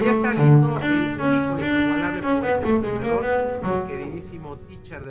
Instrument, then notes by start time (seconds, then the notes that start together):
double bass
0.00 A3
0.37 D3
0.81 D4
1.18 C#4
1.61 D4
2.22 C#4
2.42 B3
2.64 A3
2.82 G#3
3.02 A#3
3.21 B3
3.62 F#3